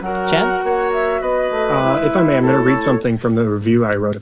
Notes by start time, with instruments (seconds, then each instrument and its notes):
0.00 bassoon F#3, clarinet F#4, oboe A#4, flute F#5
0.63 bassoon A#3, oboe C#5
0.92 flute E5
1.20 bassoon B3, oboe B4, flute D#5
1.50 bassoon A3
1.79 bassoon G#3, clarinet E4, flute E5
2.41 bassoon A3, oboe A4, flute C#5